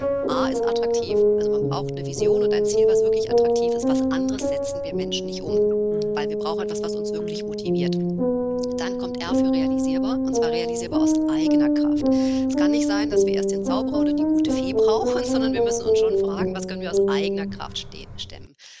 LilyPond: \new Staff \with { instrumentName = "tuba" } { \time 4/4 \tempo 4 = 110 cis'8 c'8 ais4 gis4 cis4 | gis4 a4 ais4 c'4 | cis'4 fis4 gis2~ | gis2 f4 b4~ |
b4 c'2 ais4 | dis'4 d'4 c'4 d'4 | g4 c'8 d'8 dis'8 c'8 a8 b8 | c'8 ais8 a8 g8 fis4 g4 | }